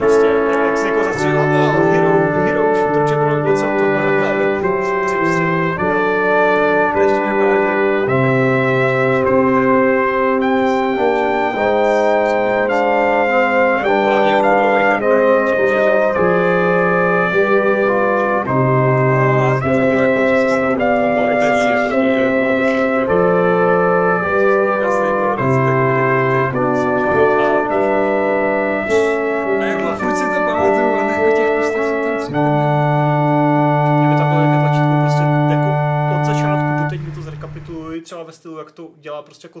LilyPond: <<
  \new Staff \with { instrumentName = "trumpet" } { \time 4/4 \tempo 4 = 52 a'2. b'4 | c''4 d''4 b'4 e''4 | c''4 g''2 f''4 | g''8 f''8 dis''4 d''2 |
c''4 e''4 f''4 e''4 | d''2 c''4 d''4 | e''2 d''8 e''4. | fis''1 | }
  \new Staff \with { instrumentName = "horn" } { \time 4/4 e'4 fis'8 g'8 a'4 g'4~ | g'4 a'4 g'2~ | g'2 c''2 | b'4 c''2 b'4 |
g'4 c''4 d''4 c''4~ | c''4 b'4 g'4 fis'4 | b'4 a'2.~ | a'1 | }
  \new Staff \with { instrumentName = "trombone" } { \time 4/4 cis'4 d'2. | e'4 d'2 c'4~ | c'4. d'8 dis'4 d'8 c'8 | d'4 c'8 dis'8 gis'4 g'8 f'8 |
dis'4 g'2. | a'4 g'8 f'8 e'4 d'4~ | d'4 cis'4 d'4. cis'8 | d'1 | }
  \new Staff \with { instrumentName = "tuba" } { \time 4/4 a4 d8 e8 fis8 d8 g4 | fis8 e8 fis4 g4 c4 | c'4. ais8 gis2 | g4 gis8 g8 f4 g4 |
c4 c'4 b4 c'4 | f4 g4 c4 b8 a8 | g4 a8 g8 fis8 g8 a4 | d1 | }
>>